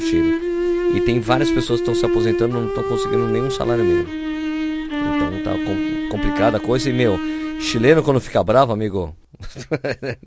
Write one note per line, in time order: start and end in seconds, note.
0.00 0.40 E4
0.40 1.23 F4
1.25 1.67 E4
1.67 2.50 F4
2.50 3.63 G4
3.63 4.05 F4
4.05 4.89 D#4
4.90 5.30 D4
5.30 6.14 D#4
6.15 6.55 D4
6.55 8.21 D#4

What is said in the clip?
Chile. E tem várias pessoas que estão se aposentando e não estão conseguindo nenhum salário mínimo. Então tá com, complicada a coisa. E, meu, chileno quando fica bravo, amigo.